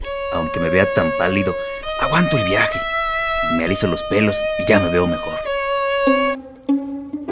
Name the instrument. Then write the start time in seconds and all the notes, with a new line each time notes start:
violin
0.03 C#5
1.83 D#5
2.70 E5
3.64 D#5
5.45 C#5